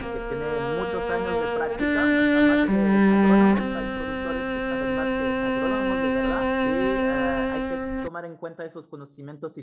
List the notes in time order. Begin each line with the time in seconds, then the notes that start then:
0.00 A#3
1.79 D4
2.67 G3
3.58 C4